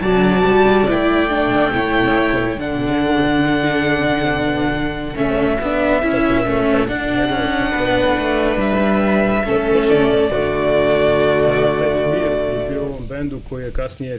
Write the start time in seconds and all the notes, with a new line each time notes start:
0.00 F#3 F#4 D5 A5
0.44 G3
0.88 A3 E4 G5
1.29 D4
1.73 E4 C#5
2.56 D3 D4 A4 F#5
5.15 A3 C#4 E5
5.60 B3 D4
6.02 C#4 E4
6.45 A3 C#4
6.87 D4 F#5
7.29 C#4
7.71 B3 B4
8.18 A3
8.56 G3 E5
9.44 A3 C#4 A4
9.88 D5
10.29 D3 A3 F#4